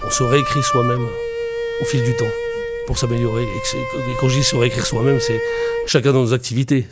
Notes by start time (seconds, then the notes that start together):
0.00 D5
0.96 A#4
2.95 C5
4.90 A#4